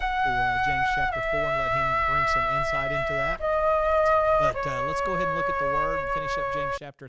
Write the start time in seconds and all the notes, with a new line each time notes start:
0.00 F#5
1.11 E5
3.40 D#5
4.53 C#5